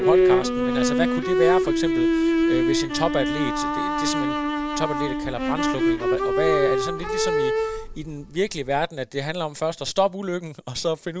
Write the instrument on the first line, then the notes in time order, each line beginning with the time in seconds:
viola
0.00 F#3
0.41 B3
1.22 F#4
1.66 E4
2.89 D4
5.36 C4
5.56 D4
5.78 E4
6.00 F#4
6.18 G4
7.03 A4